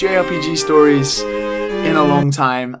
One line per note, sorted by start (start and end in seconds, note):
0.00 0.56 C4
0.00 0.56 D#4
0.00 1.15 G4
0.00 0.56 C5
0.56 1.12 A#3
0.56 1.13 D4
0.56 1.14 G4
1.13 1.70 G#3
1.13 1.69 D#4
1.13 2.23 G#4
1.13 1.69 C5
1.69 1.98 G3
1.69 2.23 F4
1.69 2.23 D5
1.98 2.23 F3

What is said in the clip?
JRPG stories in a long time.